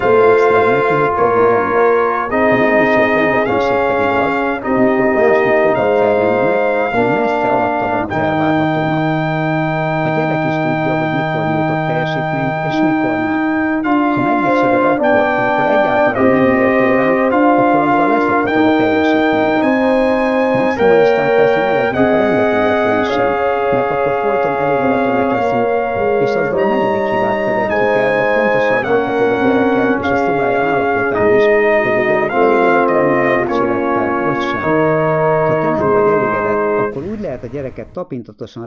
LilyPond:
<<
  \new Staff \with { instrumentName = "trumpet" } { \time 4/4 \tempo 4 = 52 f''4 cis''4 dis''4 f''4 | dis''4 f''2 g''4~ | g''1 | f''4 g''4 dis''4 f''4 |
g''4 gis''4 g''4 fis''4 | f''2. ais''4 | gis''4 fis''4 f''4 dis''4 | f''8 dis''8 cis''2 c''4 | }
  \new Staff \with { instrumentName = "horn" } { \time 4/4 c''4 ais'4 gis'2 | g'4 c''4 ais'2~ | ais'1~ | ais'8 c''8 d''4 c''4. ais'8~ |
ais'4 c''4 cis''4 dis''4 | cis''1 | c''4 ais'4 gis'4. fis'8 | f'2 ais'4 gis'4 | }
  \new Staff \with { instrumentName = "trombone" } { \time 4/4 f'2 dis'4 cis'4 | dis'2 d'4 dis'4~ | dis'1 | f'4 d'4 g'4 f'4 |
dis'2 ais'4 gis'4~ | gis'2 ais'4 dis'4~ | dis'4 cis'2 dis'4 | c'4 cis'4 dis'2 | }
  \new Staff \with { instrumentName = "tuba" } { \time 4/4 a4 ais4 c'4 cis'4 | c'8 ais8 gis4 ais4 dis4~ | dis2. dis'4 | d'4 b4 c'4 d'4 |
dis'4 c'4 ais4 c'4 | cis'4. c'8 ais8 gis8 g4 | gis4 ais8 c'8 cis'4 gis4 | a4 ais4 dis4 gis4 | }
>>